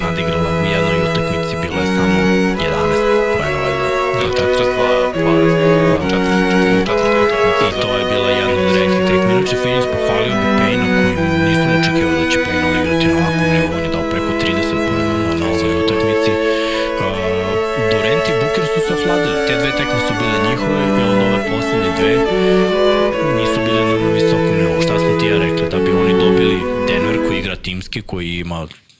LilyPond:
<<
  \new Staff \with { instrumentName = "violin" } { \time 4/4 \tempo 4 = 70 e''2 fis''4 e''4~ | e''4 dis''4 cis''4 fis''4 | e''4 dis''4 cis''4 dis''4 | e''8 fis''8 g''4 fis''4 gis''4 |
e''2 cis''2 | e''2 fis''2 | e''2 d''4 cis''4 | b'2 a'4 b'4 | }
  \new Staff \with { instrumentName = "violin" } { \time 4/4 b'2 ais'4 b'4 | cis''4 b'4 gis'4 ais'4 | b'8 cis''8 dis''8 b'4 ais'8 b'4~ | b'1~ |
b'2 a'4. b'8 | cis''2 d''4. cis''8 | b'4 a'4. b'4 a'8~ | a'4 gis'4 fis'4. e'8 | }
  \new Staff \with { instrumentName = "viola" } { \time 4/4 gis'2 cis'4 gis'4 | fis'2 e'8 dis'8 cis'4 | gis'4 fis'2. | b4 e'4. dis'8 e'8 dis'8 |
e'1 | a'2. d'4~ | d'4 cis'4 fis'4 e'4~ | e'2 cis'4 b4 | }
  \new Staff \with { instrumentName = "cello" } { \time 4/4 e2 fis4 gis4 | ais4 b4 e4 fis4 | gis8 ais8 b4 fis4 b8 a8 | g8 fis8 e4 b4 e4 |
gis2 a2~ | a2 d'8 cis'8 b8 a8 | g4 a4 fis8 gis8 a4 | e2 fis4 gis4 | }
>>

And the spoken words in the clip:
nadigrala u jednoj utakmici, bilo je samo 11 poena valjda. Bilo Je tako? 42-12 vazno. Da. Četvr, četvr, u četvrtoj utakmici. I to je bila jedna od redkih tekmi. Inače, Phoenix pohvalio bi Payna kojim nisam očekivao da će Payne odigrati na ovakvom nivou. On je dao preko 30 pojena mm, na, na 31 ovoj poena. utakmici. Uh, Durant i Booker su se ohladili. Te dve tekme su bile njihove i onda ove posljednje dve nisu bile na, na visokom nivou. Šta smo ti ja rekli? Da bi oni dobili Denver koji igra timski, koji ima